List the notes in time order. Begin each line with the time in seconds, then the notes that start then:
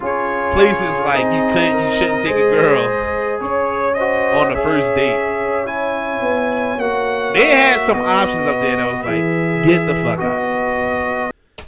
0.00 C#4 F4 G#4 C#5
1.12 C4 D#4 D#5
1.70 A#4
2.24 G#3 G#4 C5
3.40 C#4 C#5
3.94 F#4 C5 D#5
4.53 G#4 C#5 E5
5.65 E4 G#5
6.20 B3
6.77 A#3 F#4 F#5
7.36 E5
7.92 B3 B4 D#5
9.02 E3 G#4 E5
10.17 B3 F#4 D#5